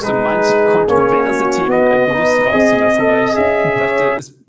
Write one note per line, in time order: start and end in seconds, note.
0.00 0.83 G#3
0.00 0.88 D#4
0.00 1.25 G#4
0.00 0.86 B4
0.87 1.66 A#3
0.87 1.67 C#4
0.87 1.70 C#5
1.25 2.09 F#4
1.66 2.50 B3
1.66 2.09 B3
1.66 3.35 D#5
2.10 2.51 D#4
2.10 2.51 B4
2.51 3.36 C4
2.51 2.93 G#4
2.51 3.76 D#5
2.98 3.34 A4
3.34 4.19 C#4
3.34 4.17 G#4
3.34 4.19 E5
3.76 4.17 C#5